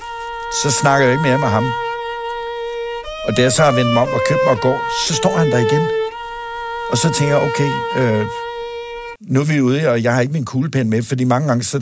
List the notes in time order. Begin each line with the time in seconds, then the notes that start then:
0.00 A#4
3.03 D#5
3.56 D5
4.04 C5
4.55 A#4
5.11 A4
6.11 A#4